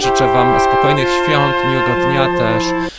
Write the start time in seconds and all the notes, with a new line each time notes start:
0.00 E4 G4 C5 G5
0.95 F4 A5
1.96 F3
2.43 E4